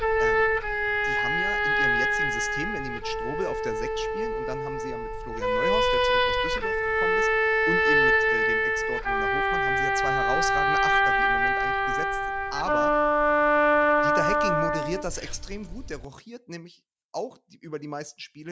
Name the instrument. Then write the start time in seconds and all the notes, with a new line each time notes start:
oboe
0.00 A4
0.62 G#4
3.01 A4
5.40 B4
6.61 A4
9.04 G4
12.65 D4